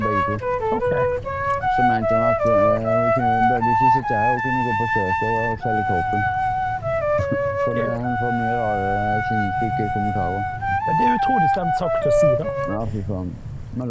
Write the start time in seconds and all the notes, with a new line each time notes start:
0.00 C#5
0.40 B4
0.60 A4
0.79 B4
1.24 C#5
1.60 F#5
2.00 E5
2.39 D5
2.83 E5
3.19 F#5
3.60 A5
4.02 G#5
4.36 A5
5.60 F#5
6.81 E5
7.01 D5
7.18 C#5
8.02 F#5
10.60 G5
10.79 A5
11.17 G5
11.59 F#5
11.81 E5
12.01 D5
12.41 C#5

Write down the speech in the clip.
begge to. OK. Så mente han at eh, hun kunne, burde ikke sitte her, hun kunne gå på strøket og selge kroppen. Så det er en for mye rare, sinnssyke kommentarer. Ja, det er utrolig slemt sagt å si, da. Ja, fy faen. Men